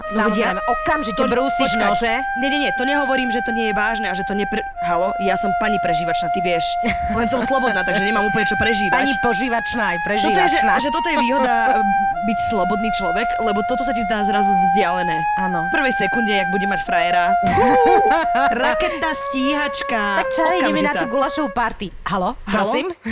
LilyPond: \new Staff \with { instrumentName = "flute" } { \time 4/4 \tempo 4 = 89 dis''2 f''4 g''4~ | g''2. f''4~ | f''2. g''4~ | g''2 gis''4 g''4 |
ais''4 g''4 f''2~ | f''4 g''4 gis''4 g''4~ | g''4 f''4 g''4 f''8 dis''8 | cis''2 c''4 cis''4 | }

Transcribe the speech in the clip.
No samozrejme, okamžite brúsiš počkaj. nože. Nie, nie, nie, to nehovorím, že to nie je vážne a že to nepre... Halo, ja som pani prežívačná, ty vieš. Len som slobodná, takže nemám úplne čo prežívať. Pani požívačná aj toto je, že, prežívačná. že toto je výhoda byť slobodný človek, lebo toto sa ti zdá zrazu vzdialené. Áno. V prvej sekunde, jak bude mať frajera. Hú, raketa, stíhačka. Tak čo, ideme na tú gulašovú party. Halo, Halo? prosím?